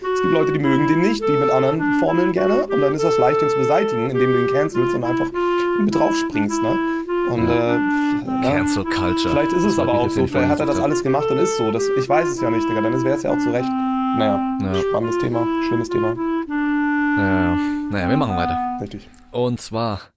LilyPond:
\new Staff \with { instrumentName = "clarinet" } { \time 4/4 \tempo 4 = 102 fis'4 e'4 a'4 d'8 e'8 | fis'8 g'8 a'2 g'4 | f'8 e'8 f'4 e'8. d'16 e'4 | f'8 e'8 d'4 c'8 d'8 e'4~ |
e'4. d'8 e'8 f'16 g'16 a'4 | g'8 f'8 e'4. d'8 c'4~ | c'4 g'8 f'8 e'4 f'8 e'8 | d'2~ d'8 c'8 b4 | }